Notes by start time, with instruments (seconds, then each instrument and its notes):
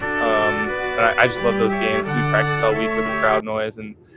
0.00 double bass D4, cello F#4, oboe A4, trumpet D5
0.67 double bass B3, oboe B4
1.38 double bass G3, cello G4
1.68 oboe C#5, trumpet E5
2.03 double bass D3, cello A4, oboe D5, trumpet F#5
2.71 double bass A3, oboe C#5, trumpet E5
3.08 cello G4